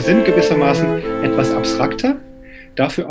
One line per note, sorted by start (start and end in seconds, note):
0.00 0.50 A3
0.00 0.25 C4
0.00 0.27 E4
0.00 0.52 C5
0.25 0.50 D4
0.25 0.77 A4
0.50 1.01 E3
0.50 1.00 E4
0.50 1.01 B4
0.77 1.02 G#4
1.00 2.01 A2
1.00 2.00 C4
1.00 2.03 E4
1.00 2.01 A4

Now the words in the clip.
sind gewissermaßen etwas abstrakter. Dafür